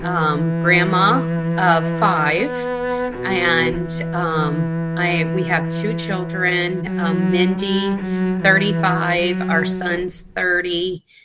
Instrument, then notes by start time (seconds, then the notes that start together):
cello
0.00 E3
2.34 B3
3.14 B2
3.73 E3
6.84 F#3
7.58 G3
8.01 F#3
8.39 E3
9.17 F#3